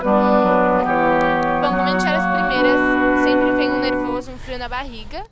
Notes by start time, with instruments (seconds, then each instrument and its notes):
0.00 bassoon G3, clarinet B3, oboe D4, flute B4
0.42 bassoon F#3
0.84 bassoon E3, oboe G4, flute C#5
1.68 bassoon F#3, oboe F#4
2.12 clarinet A#3
2.50 bassoon B2, clarinet D4, flute B4